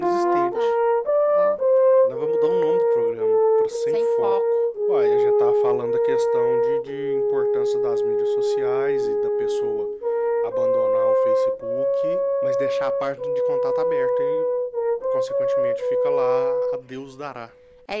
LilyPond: \new Staff \with { instrumentName = "horn" } { \time 4/4 \tempo 4 = 114 f'4 ais'4 d''4 c''4 | ais'2 a'4 ais'4~ | ais'4 gis'2 ais'4~ | ais'4 gis'2.~ |
gis'2. ais'4 | c''2 cis''2~ | cis''4 b'2. | ais'8 c''8 cis''4 b'2 | }